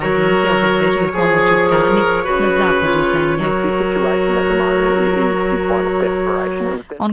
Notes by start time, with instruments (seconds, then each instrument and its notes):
0.00 bassoon F#3, clarinet F#4, oboe A#4, flute C#5
1.13 bassoon F3, oboe G#4, clarinet G#4
1.70 oboe A#4
2.24 bassoon C#3, clarinet F#4, oboe B4
2.83 clarinet F4
3.38 bassoon F#3, clarinet F#4, oboe A#4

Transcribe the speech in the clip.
agencija obezbeđuje pomoć u hrani na zapadu zemlje. On